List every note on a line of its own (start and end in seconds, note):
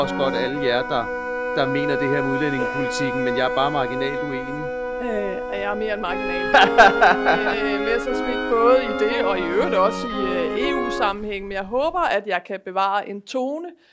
0.00 0.50 F#3
0.00 0.51 C#4
0.00 0.52 A#4
0.00 6.08 F#5
0.51 6.05 B3
0.51 6.54 D#4
0.51 6.05 B4
6.05 6.56 C4
6.05 9.07 G#4
6.05 6.56 G#5
6.54 7.06 A#3
6.54 7.04 C#4
6.54 7.04 F5
7.04 7.56 G#3
7.04 7.56 C4
7.04 7.55 F#5
7.55 8.05 C#4
7.55 8.07 C#4
7.55 8.05 F5
8.05 8.55 C4
8.05 8.55 D#4
8.05 8.55 F#5
8.55 10.06 C#4
8.55 8.82 C#4
8.55 9.56 F5
8.84 9.09 C4
9.08 9.32 A#3
9.08 10.09 A#4
9.32 9.57 G#3
9.58 10.08 F#3
9.58 10.59 D#5
10.09 10.59 G#3
10.09 10.60 C4
10.09 11.11 G#4
10.59 11.10 C#3
10.59 11.10 F4
10.59 11.09 C#5